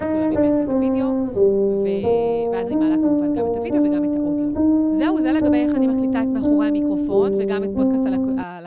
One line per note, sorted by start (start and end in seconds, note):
0.00 0.34 D#4
0.34 0.67 D4
0.67 1.34 C4
1.35 2.02 G3
2.03 2.70 A#3
2.70 3.02 D#4
3.02 3.36 D4
3.36 3.69 A#3
3.69 4.54 D4
4.55 5.39 D#4
5.40 5.74 D4
5.74 6.42 C4
6.42 7.09 D4
7.10 7.75 G3
7.75 8.42 C4